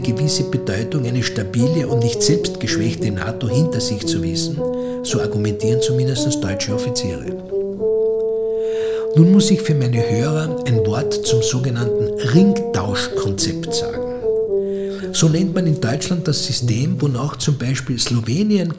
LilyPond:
\new Staff \with { instrumentName = "tuba" } { \time 4/4 \tempo 4 = 112 fis2. b8 ais8 | gis8 fis8 e8 fis4 b4 e8~ | e8 b4 gis4 a4 d'8 | cis'8 b4 fis8 g8 a4.~ |
a2~ a8 ais4 b8 | a8 gis8 a8 fis8 gis4 ais4 | b8 g8 e8 ais8 b8 a8 g4 | fis8 e8 fis2 b,4 | }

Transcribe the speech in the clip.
gewisse Bedeutung, eine stabile und nicht selbst geschwächte NATO hinter sich zu wissen, so argumentieren zumindest deutsche Offiziere. Nun muss ich für meine Hörer ein Wort zum sogenannten Ringtauschkonzept sagen. So nennt man in Deutschland das System, wonach zum Beispiel Slowenien